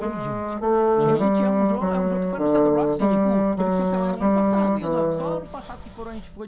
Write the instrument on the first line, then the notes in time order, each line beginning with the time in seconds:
bassoon
0.00 G#3
0.60 A3
1.18 G3
1.80 F#3
2.37 D3
2.98 G3
3.56 F#3
4.19 G3
4.80 E3